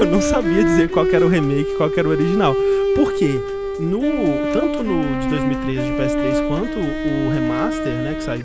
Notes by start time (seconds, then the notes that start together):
0.00 D4
0.43 E4
0.89 F#4
1.36 G4
4.00 D4
4.84 C4
5.76 D4
6.61 D#4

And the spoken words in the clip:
eu não sabia dizer qual era o remake, qual era o original. Por quê? No, tanto no de 2013 de PS3 quanto o remaster, né, que saiu em